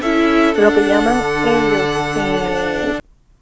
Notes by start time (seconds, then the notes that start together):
0.00 C#4 E4 A4 E5
0.54 D4 F#5
1.08 D3
2.47 D4